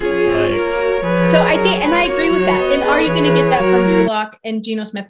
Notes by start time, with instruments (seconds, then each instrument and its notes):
0.00 cello C#4, viola F4, violin G#4 C#5
0.27 cello C4
0.51 cello A#3, violin A#4
0.76 viola F#4
1.01 cello F3, viola G#4, violin B4
1.51 cello F#3, violin A#4
1.82 cello G#3, violin B4
2.05 cello A#3, viola F#4, violin C#5
2.30 cello F#3
2.57 cello B3, violin D#5
2.81 viola G#4, violin B4
2.95 viola A4
3.05 cello E3, viola G#4, violin C#5
3.58 cello F#3, viola F#4, violin A#4
3.85 viola E4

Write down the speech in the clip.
I know. Like So I think, and I agree with that. And are you going to get that from Drew Lock and Geno Smith?